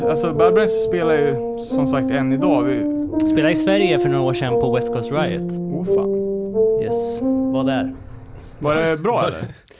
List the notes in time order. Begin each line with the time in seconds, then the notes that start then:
0.00 A#3
0.35 A3
1.00 A#3
1.70 C4
2.39 D4
3.12 D#4
3.78 F4
4.47 A#3
5.15 F3
5.86 G3
6.53 A3
6.87 A#3
7.20 C4